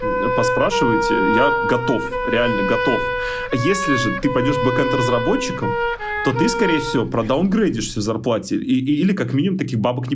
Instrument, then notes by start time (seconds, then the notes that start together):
oboe
0.00 B4
0.70 A#4
2.10 B4
3.49 C#5
4.23 B4
5.61 A#4
5.99 G#4
6.34 A#4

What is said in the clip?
Поспрашивайте, я готов, реально готов. Если же ты пойдешь бэкэнд-разработчиком, то ты, скорее всего, продаунгрейдишься в зарплате и, и, или как минимум таких бабок не